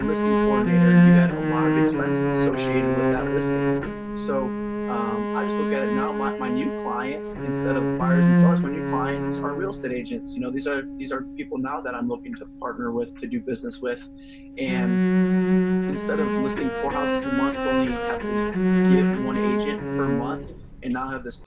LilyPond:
\new Staff \with { instrumentName = "cello" } { \time 4/4 \tempo 4 = 94 gis4 f4 dis4 cis4 | c4 cis4 gis2~ | gis2.~ gis8 cis8~ | cis8 f4 cis2 cis'8~ |
cis'1~ | cis'2. fis4~ | fis4 gis4 ais8 c'8 cis'8 c'8 | ais8 gis8 fis4 gis4 cis4 | }